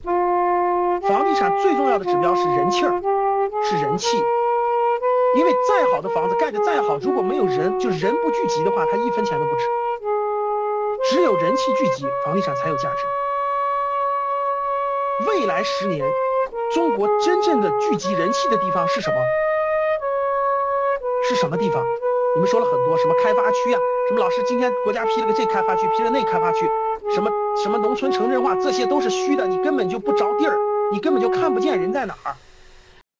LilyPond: \new Staff \with { instrumentName = "saxophone" } { \time 4/4 \tempo 4 = 60 f'4 g'4 f'4 g'8 gis'8 | ais'4 b'4 ais'8 gis'8 fis'4 | ais'2 gis'4 c''4 | cis''1 |
c''8 ais'8 gis'4 cis''4 dis''4 | cis''4 b'8 ais'8 b'2~ | b'4 a'2 gis'4 | fis'2 gis'4 fis'4 | }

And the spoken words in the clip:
房地产最重要的指标是人气儿，是人气，因为再好的房子盖的再好，如果没有人，就人不聚集的话，它一分钱都不值。只有人气聚集，房地产才有价值。未来十年，中国真正的聚集人气的地方是什么？是什么地方？你们说了很多，什么开发区啊？什么老师今天国家批了个这开发区，批了那开发区，什么什么农村城镇化，这些都是虚的，你根本就不着地儿。你根本就看不见人在哪儿，